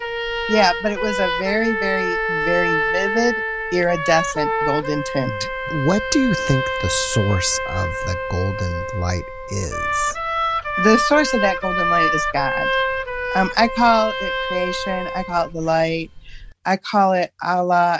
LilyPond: \new Staff \with { instrumentName = "oboe" } { \time 4/4 \tempo 4 = 124 ais'2 b'4 a'4~ | a'1 | cis''4 a'4 c''2~ | c''1~ |
c''1 | d''4 e''4 d''4 c''4 | d''4. c''4. b'4 | c''1 | }